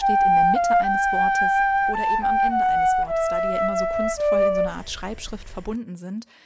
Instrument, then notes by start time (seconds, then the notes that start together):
flute
0.00 G5
0.55 F5
0.82 G5
1.93 A5
2.21 G5
2.49 F#5
3.07 E5
4.16 D5